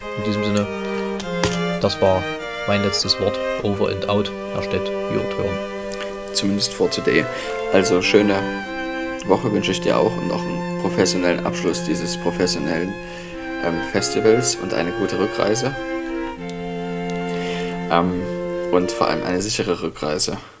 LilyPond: <<
  \new Staff \with { instrumentName = "violin" } { \time 4/4 \tempo 4 = 99 dis''2 f''4 g''4 | f''4 dis''4 d''2~ | d''2.~ d''16 e''8.~ | e''16 f''4 g''2 a''8.~ |
a''2. gis''4~ | gis''2 g''4 f''4 | g''2. f''4~ | f''2 c''4 d''4 | }
  \new Staff \with { instrumentName = "violin" } { \time 4/4 c''4 ais'4 c''8 d''8 dis''4 | d''4 c''4 b'2~ | b'2.~ b'16 c''8.~ | c''4~ c''16 b'4 c''4.~ c''16~ |
c''1~ | c''2~ c''8 ais'8 gis'4 | cis''2 c''8 ais'8 a'4~ | a'2. ais'4 | }
  \new Staff \with { instrumentName = "viola" } { \time 4/4 gis'4 g'4 gis'4 ais'4~ | ais'8 gis'8 g'2.~ | g'1~ | g'16 a'4 d'4 e'4 f'8.~ |
f'1~ | f'2 e'4 f'4~ | f'2 e'4 c'4~ | c'2 f'2 | }
  \new Staff \with { instrumentName = "cello" } { \time 4/4 gis4 g4 f4 dis4 | ais4 c'4 g2~ | g2.~ g16 c'8 b16~ | b16 a4 g4 c'4 f8.~ |
f1~ | f2 c'4 cis'8 c'8 | ais2 c'4 f4~ | f2. ais4 | }
>>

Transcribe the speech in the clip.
In diesem Sinne, das war mein letztes Wort. Over and out. Herr Stett, your turn. zumindest for today. Also schöne Woche wünsche ich dir auch und auch einen professionellen Abschluss dieses professionellen Festivals und eine gute Rückreise. Ähm, und vor allem eine sichere Rückreise.